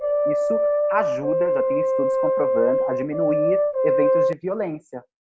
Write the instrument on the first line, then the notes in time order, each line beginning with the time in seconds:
horn
0.00 D5
1.22 C5
3.11 D5
3.74 C5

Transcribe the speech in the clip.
isso ajuda, já tem estudos comprovando, a diminuir eventos de violência.